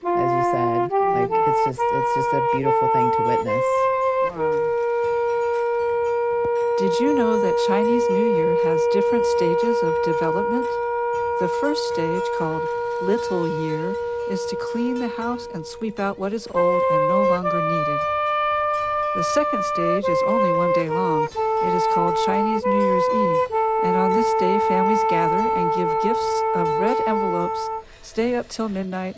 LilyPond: \new Staff \with { instrumentName = "saxophone" } { \time 4/4 \tempo 4 = 69 f'4 g'8 a'8 ais'4 a'4 | c''4 ais'2.~ | ais'1~ | ais'1~ |
ais'2. c''4 | d''2. c''4 | ais'8 a'4. b'4 a'4~ | a'1 | }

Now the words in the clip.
as you said. Like mm. it's just it's just a beautiful thing to witness. Wow. Did you know that Chinese New Year has different stages of development? The first stage, called Little Year, is to clean the house and sweep out what is old and no longer needed. The second stage is only one day long. It is called Chinese New Year's Eve, and on this day, families gather and give gifts of red envelopes, stay up till midnight,